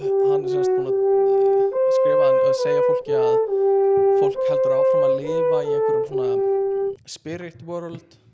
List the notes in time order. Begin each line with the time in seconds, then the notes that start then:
0.00 G4
0.42 F#4
0.85 G4
1.72 C5
2.57 B4
3.06 A4
3.47 G4
4.34 C5
5.23 B4
5.64 A4
6.10 G4